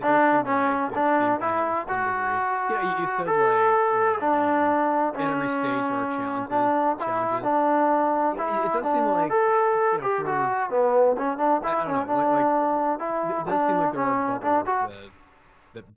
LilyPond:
\new Staff \with { instrumentName = "trombone" } { \time 4/4 \tempo 4 = 129 d'4 cis'4 d'4 e'4 | fis'2. a'4~ | a'4 d'2 cis'4~ | cis'2 d'4 e'4 |
d'2 e'4 d'4 | a'4. g'8 fis'4 b4 | cis'8 d'8 e'8 cis'8 d'2 | e'4 d'4 cis'4 d'8 fis'8 | }